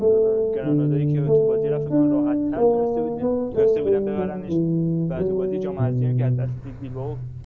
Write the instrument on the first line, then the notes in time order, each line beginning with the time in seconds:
tuba
0.00 A3
0.62 D3
1.26 A3
1.90 D4
2.57 A#3
3.20 B3
3.55 A3
3.84 G3
4.16 F#3
4.48 E3
5.18 F#3
5.78 B2